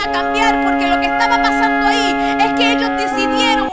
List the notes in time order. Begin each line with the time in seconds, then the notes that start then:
0.00 C#3 C#4 G#4 F5
2.49 C#4
2.80 F#5
3.09 C4 D#4 G#5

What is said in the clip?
a cambiar porque lo que estaba pasando ahí es que ellos decidieron